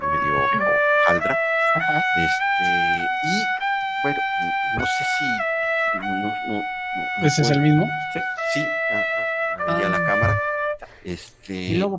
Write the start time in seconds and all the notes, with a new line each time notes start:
0.00 C#5
0.59 D5
1.20 E5
1.80 F#5
2.40 G5
2.98 F#5
3.60 G5
4.79 F#5
5.39 E5
6.01 F#5
8.37 E5
9.58 D5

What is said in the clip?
medio jaldra. Ajá. Este, y bueno, no sé si. No, no, no, ¿Ese es el mismo? Sí, ah, ah, ahí a Ah. la cámara. Este, Y luego,